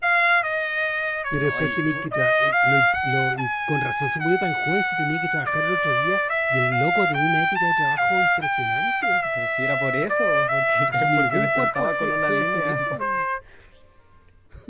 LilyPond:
\new Staff \with { instrumentName = "trumpet" } { \time 4/4 \tempo 4 = 143 f''4 dis''2 cis''4~ | cis''4 dis''4 f''4 fis''4 | gis''2 fis''2~ | fis''4 d''2 e''4 |
f''4 g''4 a''4 f''4 | g''4. f''8 e''2 | d''4 e''4 f''4 e''4 | d''2. c''4 | }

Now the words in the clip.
pero después put- que tra- eh, con razón se murió tan joven si tenía que trabajar el otro día y el loco tenía una ética de trabajo impresionante Pero si era por eso, porque, porque despertaba con una línea. eso.